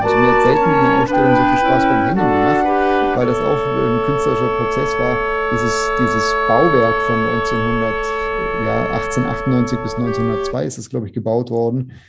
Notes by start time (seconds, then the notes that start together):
0.00 A#3 F#4 D5 A5
0.54 C#4 C#5
1.07 B3 D4 B4 G5
1.60 C#4 E4
2.12 D4 F#4 A4 F#5
2.64 G4 B4
3.18 A3 A4 C#5 E5
10.03 G4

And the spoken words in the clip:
Also mir hat selten eine Ausstellung so viel Spaß beim Hängen gemacht, weil das auch ein künstlerischer Prozess war. Dieses, dieses Bauwerk von 1900, ja, 1898 bis 1902 ist es, glaube ich, gebaut worden,